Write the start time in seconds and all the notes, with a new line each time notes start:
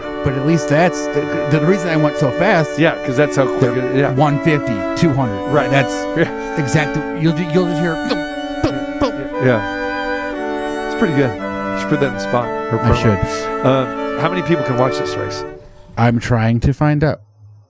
0.00 D3 D4 F#4 D5
3.10 D4 F#4 A4
4.13 C#4 E4 E5
5.17 B3 D4 F#5
6.22 A3 C#4 G5
7.23 D4 F#5
8.28 C#4
9.30 B3 B4 G5
10.33 A3 F#4 F#5
11.37 G3 B4 E5
11.89 F#5
12.14 G5
12.41 A3 A4 E5
13.46 C#4
13.96 D5
14.52 D3 F#4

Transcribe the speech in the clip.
But at least that's the, the reason I went so fast. Yeah, because that's how quick it Yeah. 150, 200. Right. That's Yeah. exactly. You'll you'll just hear. dum, Yeah, yeah, yeah. It's pretty good. You should put that in the spot. Her I should. Um, how many people can watch this race? I'm trying to find out.